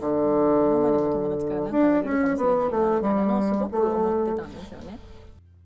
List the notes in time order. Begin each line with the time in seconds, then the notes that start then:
0.00 D3
1.71 D4
2.03 C#4
2.37 B3
2.70 A3
3.01 G3
3.71 A3